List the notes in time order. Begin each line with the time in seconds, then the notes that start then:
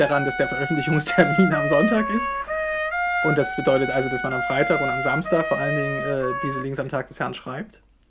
0.00 G#5
0.11 F#5
1.07 F5
1.51 D#5
1.96 C#5
2.47 D#5
2.91 F5
3.39 F#5
4.30 F5
5.24 D#5
6.20 C#5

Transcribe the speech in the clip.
daran, dass der Veröffentlichungstermin am Sonntag ist. Und das bedeutet also, dass man am Freitag und am Samstag vor allen Dingen äh, diese Links am Tag des Herrn schreibt,